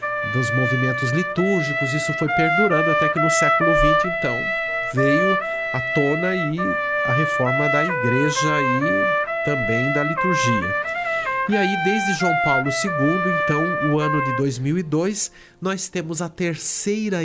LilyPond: \new Staff \with { instrumentName = "trumpet" } { \time 4/4 \tempo 4 = 133 d''2. e''4~ | e''4 f''4 d''4 e''4 | d''4 e''2 d''4 | e''2~ e''8 d''4.~ |
d''8 e''4 b'4 c''4 d''8~ | d''8 e''2 c''4 d''8 | e''16 f''16 e''8 c''8 g''4. f''4 | e''8 d''2~ d''8 c''4 | }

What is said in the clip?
dos movimentos litúrgicos, isso foi perdurando até que no século XX, então, veio à tona e a reforma da igreja e também da liturgia. E aí, desde João Paulo II, então, o ano de 2002, nós temos a terceira